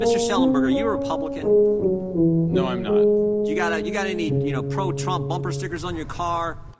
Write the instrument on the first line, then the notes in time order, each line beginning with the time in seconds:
tuba
0.00 A#3
0.36 C4
0.70 C#4
1.43 G#3
1.81 F#3
2.14 E3
2.52 F#3
2.86 G#3
4.28 C#3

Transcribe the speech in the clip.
Mr. Shellenberger, are you a Republican? No, I'm not. You got, a, you got any you know, pro Trump bumper stickers on your car?